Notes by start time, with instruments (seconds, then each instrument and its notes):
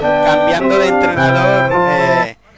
0.00 tuba B3, trombone D4, horn D5, trumpet G5
0.56 tuba C4, trombone C4, horn G4, trumpet E5
0.86 trombone D4, trumpet F5
1.14 tuba C3, trombone E4, horn C5, trumpet G5
1.70 tuba F3, trombone F4, trumpet A5
1.98 trombone E4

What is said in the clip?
cambiando de entrenador eh,